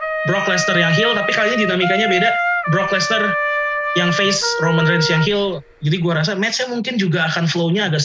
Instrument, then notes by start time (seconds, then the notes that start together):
trumpet
0.00 D#5
1.80 F5
2.63 D5
4.42 A#4